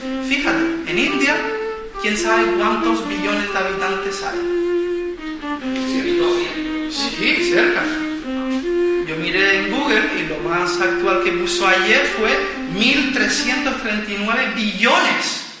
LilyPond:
\new Staff \with { instrumentName = "viola" } { \time 4/4 \tempo 4 = 139 c'4 e'4 f'8 g'8 a'4~ | a'8 g'8 f'4. e'8 d'4 | g'2 f'2 | dis'8 d'8 c'4 f'4 dis'4 |
cis'8 dis'8 f'4 dis'4 c'4 | f'4 dis'2. | f'1 | g'4 c'2 d'4 | }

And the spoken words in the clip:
Fíjate, en India, ¿quién sabe cuántos billones de habitantes hay? Sí, cerca. Yo miré en Google y lo más actual que puso ayer fue 1.339 billones